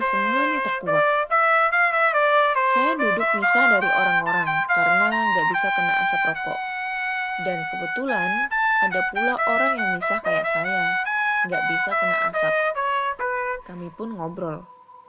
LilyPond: \new Staff \with { instrumentName = "trumpet" } { \time 4/4 \tempo 4 = 141 c''2 d''4 e''4 | f''8 e''8 d''4 c''4 d''8 e''8 | f''4 g''4 a''8 g''8 f''4 | ais''4 g''2 fis''4~ |
fis''2. gis''4 | a''4 fis''8 g''8 e''4 fis''8 e''8 | dis''8 e''8 fis''4 gis''4 fis''4 | e''4 dis''4 cis''4 b'4 | }